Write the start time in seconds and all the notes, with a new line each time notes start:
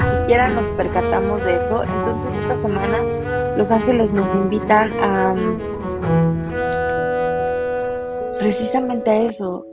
0.00 B3
0.47 G#3
0.93 A#3
1.38 B3
1.85 F#3
2.32 G#3
2.78 A#3
3.23 B3
3.70 G#3
4.19 F#3
4.66 G#3
4.89 A#3
5.11 B3
5.36 A3
5.58 G#3
5.80 F#3
6.04 E3
6.49 B3